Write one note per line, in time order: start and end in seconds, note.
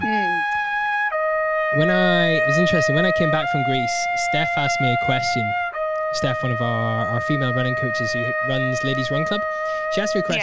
0.00 1.11 G#5
1.11 3.41 D#5
3.41 5.72 F5
5.73 10.34 D#5